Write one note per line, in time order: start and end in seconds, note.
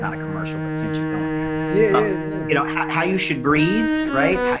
0.00 3.56 D#3
3.57 4.08 D#4
4.08 4.32 C#4
4.32 4.56 B3